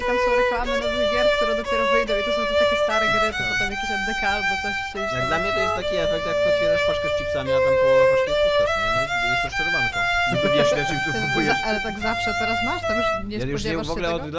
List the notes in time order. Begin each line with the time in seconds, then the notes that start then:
0.00 B4
0.65 C#5
0.81 D5
1.64 C#5
2.07 D5
2.89 E5
3.32 F#5
3.70 G5
4.96 E5
5.81 D5
7.45 C5
8.26 D5
8.66 E5
9.07 F5
9.51 G5
9.92 F5
10.34 D5
10.75 G5
12.00 F5
12.81 E5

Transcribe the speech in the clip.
i tam są reklamy nowych gier, które dopiero wyjdą i to są te takie stare gry, to No. potem jakieś MDK albo coś i siedzisz Jak dla mnie to jest no, taki efekt, jak otwierasz paczkę z chipsami, a tam połowa paczki jest pusta, nie? No jest rozczarowanko. Niby wiesz, ile chipsów to kupujesz. za, ale tak zawsze teraz masz? Tam już nie ja już nie, w ogóle się od tego?